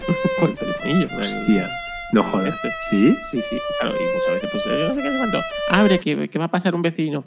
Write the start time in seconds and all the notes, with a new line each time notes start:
0.00 C5
0.56 D5
0.79 E5
1.08 F5
2.14 E5
3.35 D5
3.89 C5
4.40 D5
4.98 E5
5.51 D5
5.73 C5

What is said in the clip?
por el telefonillo. del- Hostia, no joder. este. ¿Sí? Sí, sí, claro, y muchas veces, pues, no sé qué, no sé cuánto. Abre, que, que va a pasar un vecino.